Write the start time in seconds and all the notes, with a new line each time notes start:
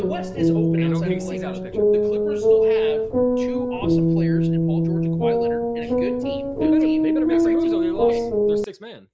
0.00 F#3
0.37 E3
1.03 F#3
1.75 G#3
2.41 A3
3.12 B3
3.82 E3
5.19 A#3
5.88 B3
6.22 C#4
6.59 D#4
7.25 E4
7.98 A#3
8.30 G#3